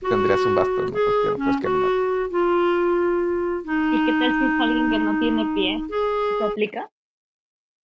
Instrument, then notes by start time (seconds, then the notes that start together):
clarinet
0.02 F#4
0.92 G#4
1.37 C#4
1.62 F#4
2.30 F4
3.64 D#4
5.89 G#4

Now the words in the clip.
tendrías un bastón, ¿no? Porque ya no puedes caminar. ¿Y qué tal si es alguien que no tiene pie? ¿Eso aplica?